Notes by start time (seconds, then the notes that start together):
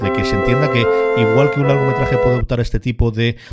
0.00 C4 G4 E5
0.41 B3
0.79 A3 A4 F5
1.60 G#3 B3 B4 E5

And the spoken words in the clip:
De que se entienda que igual que un largometraje puede optar este tipo de